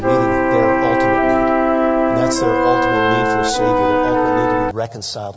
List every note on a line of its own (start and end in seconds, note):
0.00 1.19 C3
0.00 3.53 E4
0.00 2.34 G4
0.00 1.15 C5
1.15 2.37 C4
1.15 2.33 E5
2.34 2.92 B3
2.34 3.52 C5
2.34 4.71 F#5
2.92 3.51 A3
3.52 4.70 B3
3.52 4.71 D#4
3.52 4.11 B4
4.13 4.71 A4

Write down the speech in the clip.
meeting their ultimate need. And that's their ultimate need for a Savior, their ultimate need to be reconciled